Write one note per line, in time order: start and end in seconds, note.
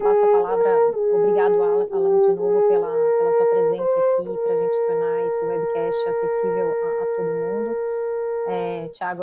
0.00 0.47 G#4
0.48 0.93 A#4
0.93 1.87 G#4
1.89 2.36 G4
2.36 2.83 G#4
2.84 3.78 A#4
3.78 4.25 C5
4.25 8.97 A#4